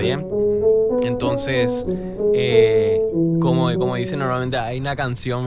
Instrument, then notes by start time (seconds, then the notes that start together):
tuba
0.00 F#3
0.30 G#3
0.61 A3
0.89 B3
1.23 C#4
1.53 B3
1.86 F#3
2.18 G#3
2.49 A3
3.12 E3
3.73 F#3